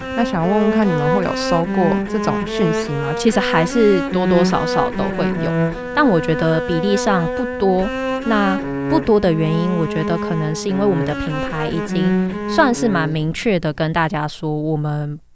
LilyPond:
\new Staff \with { instrumentName = "cello" } { \time 4/4 \tempo 4 = 146 c'4 a4 b4 c'4 | g4 gis4 a4 ais4 | b4 cis'4 fis4 b4 | g8 fis8 e4 b2~ |
b2. c'4 | cis'4 cis4 gis2~ | gis2 cis4 cis'8 c'8 | ais8 gis8 fis4 gis4 cis4 | }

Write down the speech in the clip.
那想问问看，你们会有收过这种讯息吗？其实还是多多少少都会有，但我觉得比例上不多。那不多的原因，我觉得可能是因为我们的品牌已经算是蛮明确的跟大家说，我们